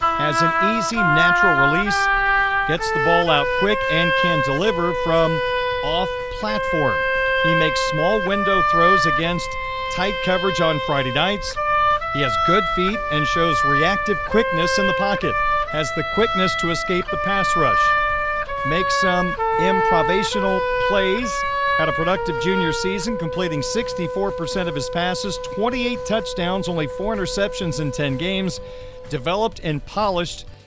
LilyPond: \new Staff \with { instrumentName = "oboe" } { \time 4/4 \tempo 4 = 65 e'4 f'4 g'4 a'8 b'8 | c''4 b'2 c''4~ | c''4 d''4 c''2~ | c''8 d''8 e''4 d''4. c''8~ |
c''8 d''8 e''4. d''4. | cis''4 a'4 b'4 cis''4 | ais'4 b'2.~ | b'1 | }